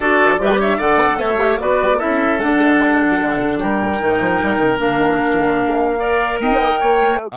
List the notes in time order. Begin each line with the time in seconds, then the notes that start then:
0.00 D4 F#4 A4 D5
0.38 G3 G4 B4
0.60 C#5 E5
0.77 D3 A4 D5 F#5
1.19 A3 C#5 E5
1.38 G4
1.59 B3 F#4 B4 D5
1.97 C#4 E4 A4 E5
2.39 D4 F#5
3.20 D3
3.59 G3 A#4 G5
3.98 D#3 D#4
4.20 F3
4.42 G3
4.57 D#3
4.77 A#3 D4 F5
5.99 A#4 D5
6.41 D#4 D#5 G5
6.80 A#3 C#5